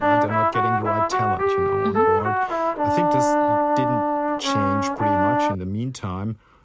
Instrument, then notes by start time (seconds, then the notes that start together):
trombone
0.01 D4
0.29 E4
0.54 F#4
0.85 E4
1.11 F#4
1.38 G4
1.94 A4
2.24 F#4
2.49 E4
2.76 D4
4.42 C#4
4.99 D4